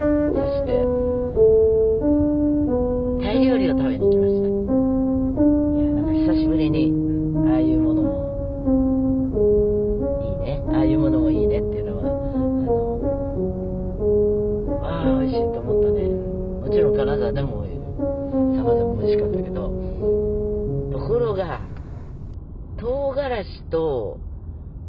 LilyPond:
\new Staff \with { instrumentName = "tuba" } { \time 4/4 \tempo 4 = 90 d'8 cis'8 b4 a4 d'4 | b4 c'4 g4 c'4 | d'4 dis'4 dis4 dis'4 | cis'4 c'4 gis4 cis'4 |
dis'4 gis4 cis'8 c'8 ais8 cis'8 | fis4 gis4 cis'8 c'8 ais8 gis8 | fis4 gis4 cis4 cis'8 c'8 | ais8 gis8 fis4 gis4 cis4 | }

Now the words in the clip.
刺して、タイ料理を食べに行きました。いや、なんか久しぶりに、うんああいうものも、いいね。ああいうものもいいねっていうのは、あの、ああ、美味しいと思ったね。もちろん金沢でも様々美味しかったけど、ところが、唐辛子と、